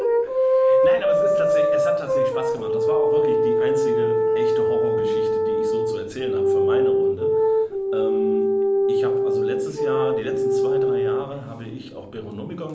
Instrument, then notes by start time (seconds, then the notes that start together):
horn
0.00 A#4
0.27 C5
1.01 D5
2.06 C5
2.31 A#4
2.58 A4
6.18 G4
7.17 A4
7.70 G4
9.75 A4
10.24 G4